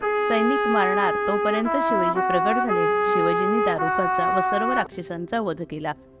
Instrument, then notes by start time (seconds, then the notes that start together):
trombone
0.01 G#4
1.64 E4
2.15 F#4
2.68 G#4
3.78 F#4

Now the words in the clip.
सैनिक मारणार तोपर्यंत शिवाजी प्रगट झाले. शिवाजींनी दारुकाचा व सर्व राक्षसांचा वध केला.